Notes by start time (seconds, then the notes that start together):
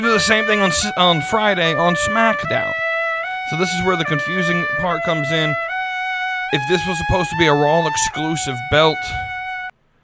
0.02 D5
0.81 F#5
1.63 D5
2.44 E5
3.23 F#5
4.04 D5
4.89 E5
5.69 F#5
6.49 G#5
7.30 A5
8.13 F#5